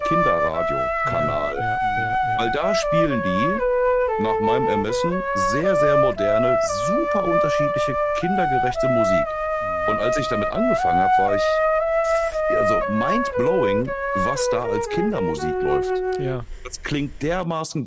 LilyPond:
\new Staff \with { instrumentName = "flute" } { \time 4/4 \tempo 4 = 117 d''4 e''2 fis''4~ | fis''4 e''8 d''8 cis''4 b'4 | a'4. b'8 cis''4 d''4 | e''4 d''2. |
fis''4 e''4 dis''2~ | dis''8 e''8 fis''4 dis''4 e''4 | dis''4 cis''4 b'4 cis''4 | b'8 ais'8 gis'8 ais'8 fis'2 | }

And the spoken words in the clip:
Kinderradio-Kanal. Ja, ja, ja, Weil da spielen die nach meinem Ermessen sehr, sehr moderne, super unterschiedliche, kindergerechte Musik. Mhm. Und als ich damit angefangen habe, war ich also mind-blowing, was da als Kindermusik läuft. Ja. Das klingt dermaßen